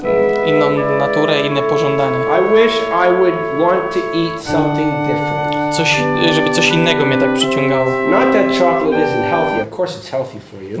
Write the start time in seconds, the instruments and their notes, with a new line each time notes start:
0.00 tuba G#3, trombone B3, horn B4, trumpet E5
0.75 trombone E4, trumpet D5
1.49 tuba A3, horn A4, trumpet C#5
4.44 tuba D3, trombone D4, trumpet F#5
5.92 tuba B3, horn G4, trumpet D5
6.69 trumpet B4
7.06 tuba C4
7.39 trombone C4, trumpet E5
8.90 tuba B3, trombone D4, trumpet G5